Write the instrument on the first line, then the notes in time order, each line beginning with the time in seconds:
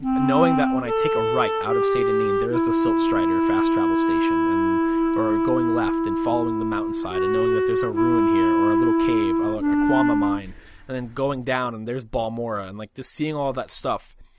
clarinet
0.00 C4
0.84 A4
1.66 G4
2.49 E4
7.09 F#4
7.92 E4
9.57 D4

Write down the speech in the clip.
knowing that when I take a right out of Seyda Neen there is the Silt Strider fast travel station and or going left and following the mountainside and knowing that there's a ruin here or a little cave or like a Kwama mine and then going down and there's Balmora and like just seeing all that stuff